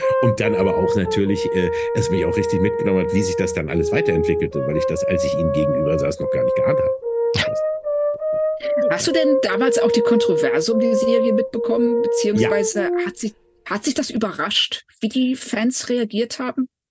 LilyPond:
\new Staff \with { instrumentName = "horn" } { \time 4/4 \tempo 4 = 146 c''4 ais'4. a'8 ais'4~ | ais'1~ | ais'4 gis'2 cis''8 c''8 | cis''2. c''4~ |
c''4 ais'4 dis''4 d''4 | dis''4 d''4 c''4 ais'4~ | ais'2 c''2 | ais'2 a'4 f'4 | }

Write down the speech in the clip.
und dann aber auch natürlich äh, es mich auch richtig mitgenommen hat, wie sich das dann alles weiterentwickelte, weil ich das, als ich ihnen gegenüber saß, noch gar nicht geahnt habe. Hast du denn damals auch die Kontroverse um die Serie mitbekommen? Beziehungsweise ja. hat sich, hat sich das überrascht, wie die Fans reagiert haben?